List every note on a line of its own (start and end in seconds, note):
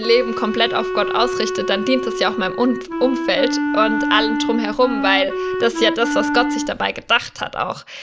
0.00 2.86 F#4
2.88 3.34 E4
3.34 4.77 D4
4.78 5.26 C#4
5.26 5.72 F#4
5.72 5.96 E4
5.99 6.70 D4